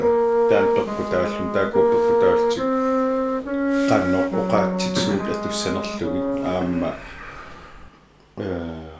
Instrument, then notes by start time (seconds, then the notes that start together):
bassoon
0.00 A#3
0.85 G#3
1.71 A#3
2.56 C4
3.44 C#4
4.31 F#3
5.17 G#3
6.00 C#3